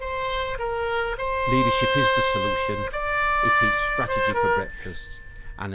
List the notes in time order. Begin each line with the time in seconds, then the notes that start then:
0.00 C5
0.58 A#4
1.17 C5
2.92 D5
4.08 C5
4.34 A#4